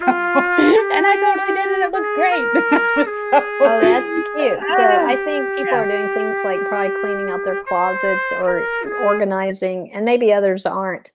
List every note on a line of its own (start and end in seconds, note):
0.00 0.77 F4
0.77 1.92 G4
1.93 2.30 G#4
2.30 3.06 A#4
3.06 4.60 G#4
4.61 7.66 G4
7.66 8.43 C5
8.46 8.84 A#4
8.85 9.20 G#4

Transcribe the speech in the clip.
and I totally did, and it looks great. so, oh, that's cute. So I think people yeah. are doing things like probably cleaning out their closets or organizing, and maybe others aren't.